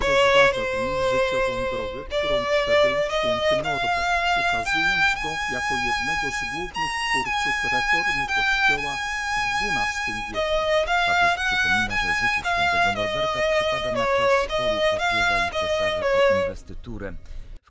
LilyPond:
\new Staff \with { instrumentName = "violin" } { \time 4/4 \tempo 4 = 116 cis''4 c''2. | d''2 dis''4 f''4~ | f''4 g''4 gis''2~ | gis''4 ais''4 gis''2 |
g''4 gis''2. | dis''4 f''4 fis''4 gis''4 | f''4 dis''2 cis''4 | dis''4 f''4 dis''4 cis''4 | }